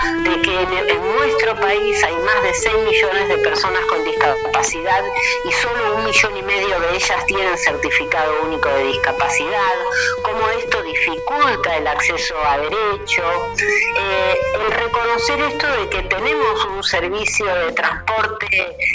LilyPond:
\new Staff \with { instrumentName = "violin" } { \time 4/4 \tempo 4 = 115 e'4 fis'8 gis'8 a'4 gis'4 | b'4 a'4 gis'4 a'4~ | a'4 b'2 cis''4 | b'1~ |
b'1~ | b'1~ | b'4 ais'4 gis'8 ais'8 c''4 | ais'2. a'4 | }